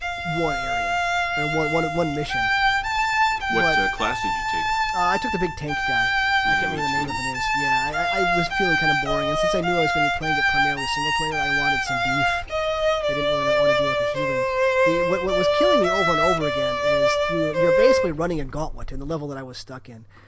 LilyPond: \new Staff \with { instrumentName = "violin" } { \time 4/4 \tempo 4 = 106 f''1 | g''4 a''4 g''4 a''4~ | a''2 g''2 | a''8 ais''8 a''4 f''4 g''4 |
dis''4 f''4 g''4 ais''4 | g''4 f''4 dis''4 d''4~ | d''4 c''2 d''4 | e''4 d''2 c''4 | }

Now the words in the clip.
one area or one one one mission. What uh, class did you take? Uh, I took the big tank guy. I Yeah, can't remember the name of it is. Yeah, I, I- I was feeling kind of boring, and since I knew I was going to be playing it primarily single player, I wanted some beef. I didn't really want to deal with the healing. The what what was killing me over and over again is you you're basically running a gauntlet in the level that I was stuck in,